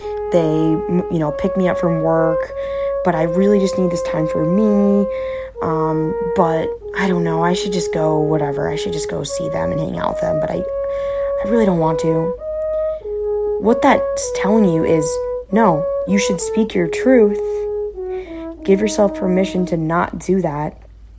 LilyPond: \new Staff \with { instrumentName = "horn" } { \time 4/4 \tempo 4 = 97 gis'2 cis''4. c''8 | cis''4 c''2.~ | c''4 ais'2 gis'4~ | gis'2. cis''4 |
dis''4 cis''2 b'4 | dis''4 gis'4 cis''4 b'4~ | b'4 cis''4 b'8 a'8 gis'4~ | gis'4 fis'8 e'8 dis'2 | }